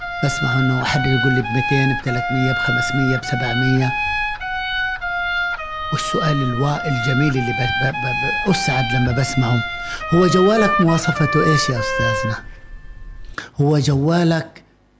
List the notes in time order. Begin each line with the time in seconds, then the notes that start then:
0.00 F5
0.84 F#5
1.43 G#5
2.06 F5
3.22 F#5
3.79 G#5
4.40 F#5
5.01 F5
5.57 D#5
6.73 F5
7.35 G5
7.92 G#5
8.49 G5
9.09 F5
9.99 D#5
10.55 D5
10.87 D#5
11.02 F5
11.14 D5
11.75 C5